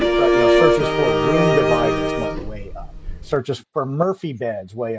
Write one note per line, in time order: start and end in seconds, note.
0.00 0.80 A#3
0.00 0.78 F4
0.00 2.37 A#4
0.00 0.78 D5
0.80 2.35 D#3
0.80 2.37 G4
0.80 2.35 D#5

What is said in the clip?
but you know, searches for room dividers went way up searches for Murphy beds way